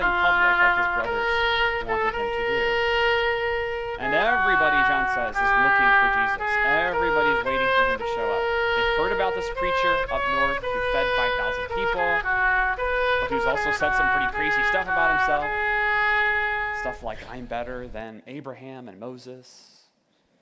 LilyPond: \new Staff \with { instrumentName = "oboe" } { \time 4/4 \tempo 4 = 113 f'2 ais'4. a'8 | ais'2.~ ais'8 gis'8 | fis'2 g'2 | gis'4 ais'4 c''4 ais'4~ |
ais'2 c''4 cis''4 | b'2 ais'8 gis'8 fis'4 | b'4 ais'8 gis'8 fis'4 gis'4 | fis'4 gis'2. | }